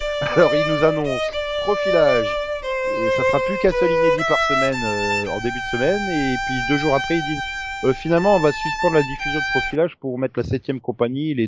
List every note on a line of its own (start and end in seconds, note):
0.00 1.04 D5
1.04 1.31 D#5
1.33 2.62 D5
2.62 3.67 C5
3.71 4.18 B4
4.18 4.71 E5
4.72 5.25 A5
5.25 8.15 G5
8.17 9.18 A5
9.18 9.71 G5